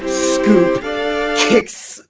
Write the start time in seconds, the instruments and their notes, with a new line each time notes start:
0.00 cello C4, viola E4, violin G4 C5
0.81 cello D4, viola A4, violin D5 F5